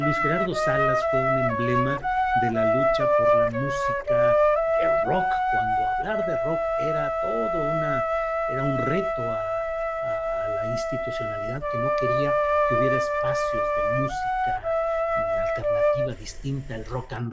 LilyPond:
\new Staff \with { instrumentName = "flute" } { \time 4/4 \tempo 4 = 119 e''4 dis''4 e''4 cis''4 | fis''4 e''4 d''4 cis''4 | d''4 e''4 fis''2 | e''1~ |
e''1~ | e''2. d''4~ | d''1 | fis''4 e''2 d''4 | }